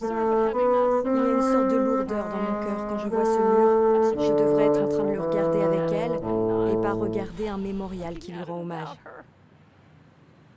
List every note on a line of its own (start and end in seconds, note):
0.00 0.51 A3
0.51 1.03 B3
1.03 2.06 C4
2.06 3.10 G#3
3.10 4.13 A3
4.13 5.15 D3
5.15 6.19 E3
6.20 7.24 A2